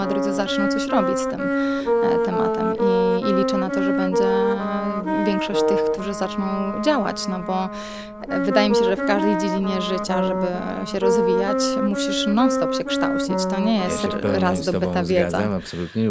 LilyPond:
\new Staff \with { instrumentName = "bassoon" } { \time 4/4 \tempo 4 = 131 cis4 cis'4 c'4 cis'4 | ais4 a4 ais4 c'4 | cis'4 ais4 gis4 dis'4 | dis4 gis2.~ |
gis2 cis'8 c'8 ais8 cis'8 | dis'4 gis4 fis4 gis4 | ais4 c'4 cis'4 c'4 | cis'4 fis4 gis4 cis4 | }